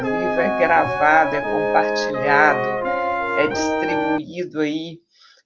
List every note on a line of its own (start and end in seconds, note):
0.00 0.70 C4
0.00 0.37 G#4
0.00 0.73 D#5
0.00 2.13 G#5
0.37 1.07 F#4
0.74 1.43 C#4
0.74 1.44 C#5
1.08 1.42 E4
1.42 2.82 G#3
1.42 2.12 D#4
1.42 3.19 C5
2.13 2.48 G#4
2.13 2.82 D#5
2.48 2.80 F#4
2.80 3.53 C#4
2.80 3.50 F4
2.80 3.50 F5
3.19 4.18 A#4
3.50 3.86 D#4
3.50 4.18 D#4
3.50 4.18 G5
3.86 4.18 D4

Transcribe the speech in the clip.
vivo é gravado, é compartilhado, é distribuído aí